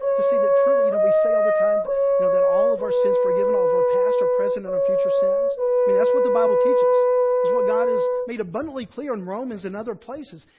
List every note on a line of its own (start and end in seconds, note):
0.00 0.91 C#5
0.91 1.84 D#5
1.85 2.77 C#5
2.78 4.62 B4
4.64 5.57 C#5
5.57 8.32 B4